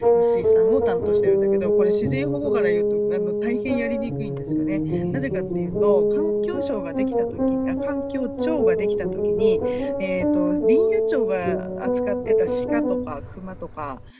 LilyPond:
\new Staff \with { instrumentName = "tuba" } { \time 4/4 \tempo 4 = 147 ais4 a4 ais8 gis8 g4 | gis4 cis4 gis2~ | gis4 cis'4 cis4 dis4 | f8 cis8 fis8 f8 gis2 |
cis'4 c'8 ais8 c'4 cis'4~ | cis'8 b8 a8 gis8 fis8 gis8 a8 b8 | cis'4 d'4 a2 | fis4 b4 a8 b8 d'8 b8 | }